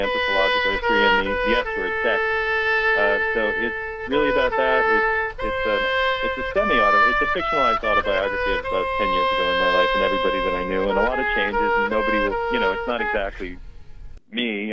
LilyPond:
\new Staff \with { instrumentName = "oboe" } { \time 4/4 \tempo 4 = 146 b'2 ais'4 b'4 | a'1~ | a'2 b'4 a'4~ | a'4 c''2. |
d''2 e''4 d''8 c''8 | b'4 c''2.~ | c''2~ c''8 ais'8 gis'4 | ais'4 c''4 ais'4. gis'8 | }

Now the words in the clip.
anthropological history and the the S word, sex. Uh, so it's really about that. It's it's an it's a semi auto it's a fictionalized autobiography of about ten years ago in my life and everybody that I knew and a lot of changes and nobody will you know it's not exactly me